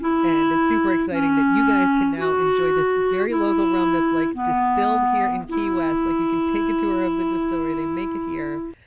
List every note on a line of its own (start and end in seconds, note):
0.00 1.09 E4
1.09 2.18 C#4
2.18 3.27 F#4
3.28 4.33 E4
4.33 5.42 B3
5.48 8.74 E4